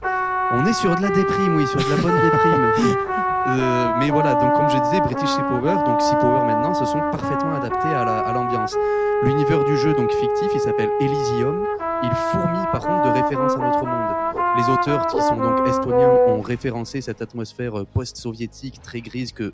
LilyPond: \new Staff \with { instrumentName = "trombone" } { \time 4/4 \tempo 4 = 117 fis'2 g'2 | a'4. g'8 fis'4 e'4 | d'2 cis'4 d'4~ | d'2 cis'4 fis'4~ |
fis'4 gis'2.~ | gis'2. e'4~ | e'4 d'4 c'8 d'8 e'4 | f'4 e'8 d'8 c'4 b4 | }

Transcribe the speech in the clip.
On est sur de la déprime, oui, sur de la bonne déprime. Euh, mais voilà, donc comme je disais, British Sea Power, donc Sea Power maintenant, se sont parfaitement adaptés à la- à l'ambiance. L'univers du jeu, donc fictif, il s'appelle Elysium. Il fourmille par contre de références à notre monde. Les auteurs, qui sont donc estoniens, ont référencé cette atmosphère euh, post-soviétique très grise que